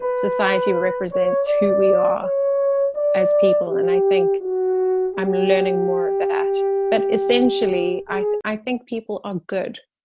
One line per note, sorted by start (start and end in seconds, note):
0.00 1.08 B4
1.10 1.46 C#5
1.46 2.19 D5
2.20 2.93 C#5
2.94 3.67 D5
3.67 4.40 G4
4.40 5.13 F#4
5.13 8.06 G4
8.08 8.41 G#4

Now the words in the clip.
society represents who we are as people and i think i'm learning more of that. But essentially i th- i think people are good